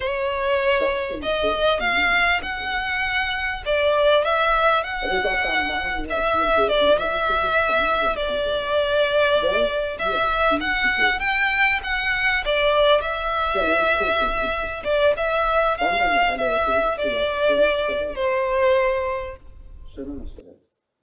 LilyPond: \new Staff \with { instrumentName = "violin" } { \time 4/4 \tempo 4 = 99 cis''2 dis''4 f''4 | fis''2 d''4 e''4 | fis''2 e''4 d''8 e''8~ | e''4. d''2~ d''8~ |
d''8 e''4 fis''4 g''4 fis''8~ | fis''8 d''4 e''2~ e''8~ | e''8 d''8 e''4 f''4 e''4 | d''2 c''2 | }